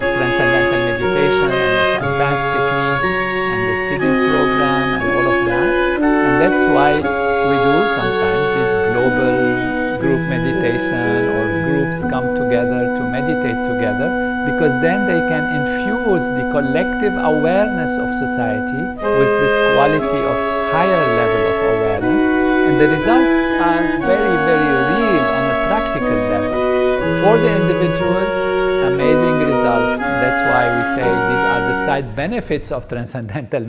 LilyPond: <<
  \new Staff \with { instrumentName = "clarinet" } { \time 4/4 \tempo 4 = 60 cis''4. dis''8 f''4 ais''4 | gis''2 fis''4 f''4 | fis''2 gis''2 | fis''1~ |
fis''2. dis''4 | e''2 fis''4 gis''4 | fis''4 e''4 dis''4 cis''4~ | cis''4 dis''4 f''4 fis''4 | }
  \new Staff \with { instrumentName = "oboe" } { \time 4/4 gis'4 ais'8 c''8 cis''2 | dis''4 cis''8 b'8 a'8 b'8 cis''4~ | cis''4 b'2.~ | b'1~ |
b'2. c''4 | cis''2 b'2 | cis''2~ cis''8 b'4. | ais'4 b'8 ais'8 gis'4 ais'4 | }
  \new Staff \with { instrumentName = "viola" } { \time 4/4 f'4 fis'4 gis'4 fis'4~ | fis'4 f'4 fis'4 gis'4 | a'4 dis'4 e'2 | dis'1~ |
dis'2. gis'4~ | gis'4 a'4 fis'4 e'8 dis'8 | cis'2 dis'8 fis'8 gis'4 | fis'2 cis'2 | }
  \new Staff \with { instrumentName = "tuba" } { \time 4/4 cis'4 fis4 cis4 fis4 | c'4 cis'4 d'4 cis'4 | fis4 b4 e8 fis8 gis8 e8 | b1~ |
b2. gis4 | cis'2 dis'4 e'4 | ais2 b4 e4 | fis4 b4 cis'4 fis4 | }
>>